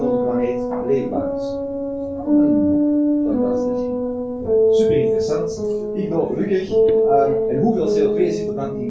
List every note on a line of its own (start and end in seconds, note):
0.00 1.11 B3
1.14 2.24 C#4
2.24 3.32 D4
3.32 4.43 B3
4.45 5.56 A3
5.57 6.68 G#3
6.70 7.80 A3
7.80 8.89 G#3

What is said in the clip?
onze planeet leefbaar is. Dat staat allemaal in boek. Fantastisch. Eh, super interessant. Ik ben gelukkig. Um, en hoeveel CO2 zit er dan in